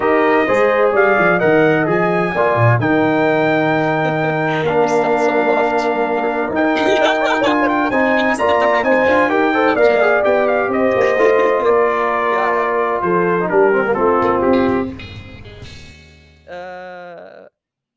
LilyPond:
<<
  \new Staff \with { instrumentName = "trumpet" } { \time 4/4 \tempo 4 = 129 dis''2 f''4 fis''4 | gis''2 g''2~ | g''2 f''2~ | f''2 g''2 |
gis''8 g''8 gis''4 ais''4 gis''4 | g''4 f''4 g''8 f''8 dis''4~ | dis''4 d''2. | c''4 ais'4 a'4 g'4 | }
  \new Staff \with { instrumentName = "horn" } { \time 4/4 ais'4 c''4 d''4 dis''4~ | dis''4 d''4 ais'2~ | ais'1~ | ais'1~ |
ais'4 c''4 d''4 c''4 | ais'8 c''8 d''2 c''4~ | c''4 ais'2. | a'4 g'4 f'2 | }
  \new Staff \with { instrumentName = "trombone" } { \time 4/4 g'4 gis'2 ais'4 | gis'4 f'4 dis'2~ | dis'2 d'2~ | d'2 dis'2 |
f'4 dis'4 f'4 dis'8 f'8 | g'8 a'8 ais'8 gis'8 g'2 | f'1~ | f'8. dis'16 d'8 c'16 ais16 c'2 | }
  \new Staff \with { instrumentName = "tuba" } { \time 4/4 dis'4 gis4 g8 f8 dis4 | f4 ais8 ais,8 dis2~ | dis2 ais2~ | ais2 dis'2 |
d'4 c'4 ais4 c'8 d'8 | dis'4 ais4 b4 c'8 ais8 | a4 ais2. | f4 g4 a8 ais8 c'4 | }
>>